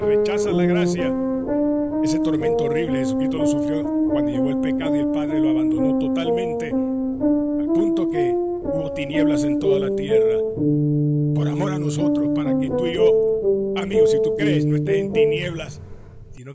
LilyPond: \new Staff \with { instrumentName = "tuba" } { \time 4/4 \tempo 4 = 125 gis4 f4 c'4 d'4 | dis'4 ais4 c'4 d'4 | dis'8 d'8 c'4 d'4 dis'4 | c'4 ais4 c'4 d'4 |
e'4 f'4 cis'4 d'4 | g4 a4 d2~ | d4 d'4 c'8 b8 a4 | g4 a4 d4 g8 a8 | }